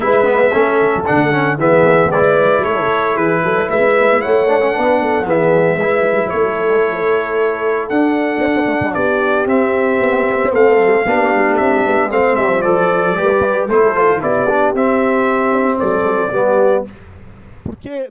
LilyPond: <<
  \new Staff \with { instrumentName = "trumpet" } { \time 4/4 \tempo 4 = 114 e''2 fis''4 e''4 | d''4 cis''4 b'4 e''4 | fis''2 e''2 | cis''2. fis''4~ |
fis''4 d''4 e''2 | f''2 e''4 f''8 e''8 | d''2 c''4 d''4 | e''2 d''2 | }
  \new Staff \with { instrumentName = "horn" } { \time 4/4 b'4 a'2 gis'4 | b'4 a'4 gis'8 a'8 b'4 | cis''4 b'8 a'8 gis'4 b'4 | a'1~ |
a'4 g'2. | a'4 g'2 c''4~ | c''4 b'4 a'4 g'4~ | g'2 a'4 g'4 | }
  \new Staff \with { instrumentName = "trombone" } { \time 4/4 e'8 b8 cis'4 d'8 cis'8 b4 | e'1~ | e'8 d'16 cis'16 d'4 b4 e'4~ | e'2. d'4~ |
d'2 c'2~ | c'4 d'2 c'4 | a'4 g'4 e'8 f'8 e'8 d'8 | c'2. b4 | }
  \new Staff \with { instrumentName = "tuba" } { \time 4/4 gis4 a4 d4 e4 | gis4 a4 e8 fis8 gis4 | a4 b4 e4 gis4 | a2. d'4~ |
d'4 b4 c'4 b4 | a4 b4 c'8 b8 a8 g8 | f4 g4 a4 b4 | c'2 fis4 g4 | }
>>